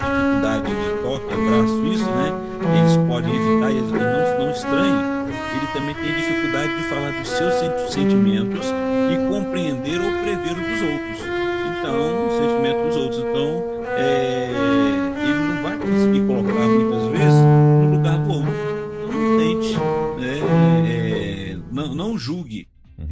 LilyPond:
\new Staff \with { instrumentName = "double bass" } { \time 4/4 \tempo 4 = 91 cis'4 gis4 a4 fis4 | e4 a4 b4 cis'4 | dis'4 e'2 b4 | g4 c'2 f'4 |
e'4 f'4 ais2~ | ais4 b4 cis'4 d'4 | g4 a4 d2 | gis4 a4 dis4 e4 | }